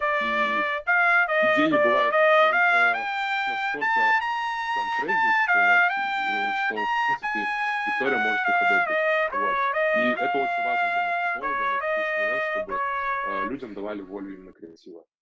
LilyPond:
\new Staff \with { instrumentName = "trumpet" } { \time 4/4 \tempo 4 = 142 d''2 f''4 dis''4 | d''4 dis''4 f''4 g''4~ | g''4 a''4 ais''2 | a''4 f''4 g''2 |
ais''4 gis''2 fis''4 | f''4 dis''4 cis''4 dis''4 | f''2. cis''4 | dis''2 cis''2 | }